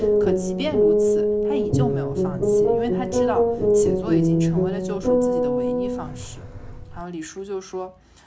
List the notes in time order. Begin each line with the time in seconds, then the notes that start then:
0.00 G#3
0.23 F#3
0.72 G#3
1.72 C#3
2.15 F#3
2.41 G#3
2.64 A#3
2.88 F#3
3.12 B3
3.34 A#3
3.60 G#3
3.85 F#3
4.06 E3
4.55 F#3
5.04 B3